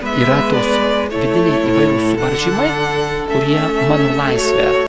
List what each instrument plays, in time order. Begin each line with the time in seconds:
0.00 cello G#3, viola B3, violin B4 E5
0.52 violin D5
1.10 cello A3, viola E4, violin A4 C#5
1.64 cello A2
2.17 cello D3, viola D4, violin F#5
3.28 cello A3, viola C#4, violin E5
4.33 viola F#4, violin C#5